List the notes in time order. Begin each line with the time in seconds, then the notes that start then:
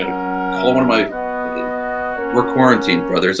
0.00 F#3 C#4 A#4 F#5
0.56 E5
1.08 B3 F#4 D#5
2.15 A#3 C#4 C#5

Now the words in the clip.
going to call one of my? we're quarantined, brothers.